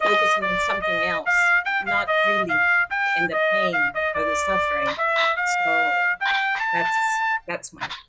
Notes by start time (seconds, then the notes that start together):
0.00 D#5
0.41 D5
0.81 D#5
1.25 F5
1.65 G5
1.86 F5
2.06 D#5
2.48 F5
2.89 G5
3.32 D#5
3.72 F5
3.94 D#5
4.13 D5
4.97 E5
5.36 F5
6.20 G5
6.59 A5